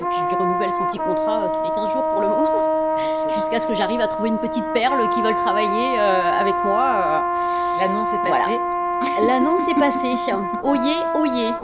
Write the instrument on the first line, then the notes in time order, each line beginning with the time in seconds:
trombone
0.00 F4
0.96 D#4
4.83 F4
10.65 E4